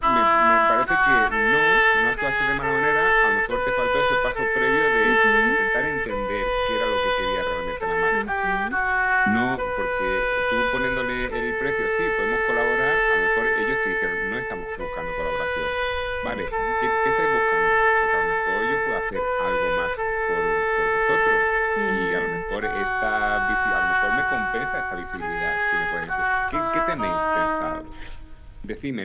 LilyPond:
\new Staff \with { instrumentName = "oboe" } { \time 4/4 \tempo 4 = 69 e'4 fis'8 a'4 gis'8 a'4 | b'4 a'2 b'4~ | b'4 a'8 g'8 fis'4 b'4~ | b'4 a'2.~ |
a'4 b'2 a'4~ | a'2 b'4 a'4~ | a'2 fis'2~ | fis'4 gis'4 fis'8 e'8 dis'4 | }